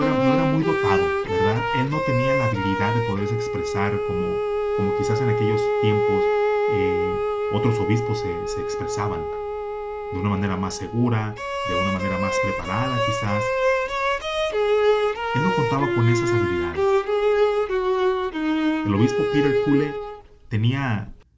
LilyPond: \new Staff \with { instrumentName = "violin" } { \time 4/4 \tempo 4 = 95 c'4 g'4 a'8 ais'8 c''4 | ais'4 gis'2.~ | gis'1~ | gis'1~ |
gis'2 cis''4 c''4 | cis''4 c''4 cis''8 dis''8 gis'4 | ais'4 f'4. g'8 gis'4 | fis'4 dis'4 gis'2 | }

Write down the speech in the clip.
era, no era, muy dotado, ¿verdad? Él no tenía la habilidad de poderse expresar como, como quizás en aquellos tiempos eh, otros obispos se, se expresaban, de una manera más segura, de una manera más preparada quizás. Él no contaba con esas habilidades. El obispo Peter Kule tenía